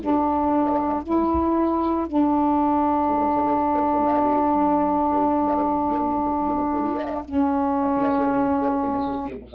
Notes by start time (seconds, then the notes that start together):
0.00 D4
1.03 E4
2.06 D4
7.24 C#4